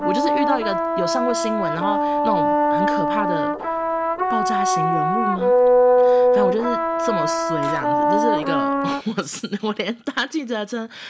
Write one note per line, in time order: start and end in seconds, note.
0.00 0.59 D4
0.59 1.78 E4
1.78 3.58 D4
3.63 4.18 E4
4.18 5.37 F#4
5.37 6.57 B3
6.62 7.81 E4
7.81 8.41 D4
8.42 9.01 C#4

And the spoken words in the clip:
我就是遇到一个有上过新闻，然后那种很可怕的爆炸型人物吗？反正我就是这么衰这样子，就是一个 我是我连搭计程车